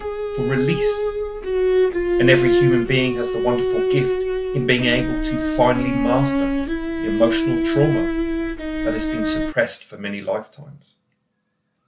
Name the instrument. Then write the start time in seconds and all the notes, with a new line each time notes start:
viola
0.00 G#4
1.43 F#4
1.92 F4
2.86 F#4
4.79 D#4
5.72 C#4
6.67 E4
8.58 D#4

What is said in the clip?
for release. And every human being has the wonderful gift in being able to finally master the emotional trauma that has been suppressed for many lifetimes.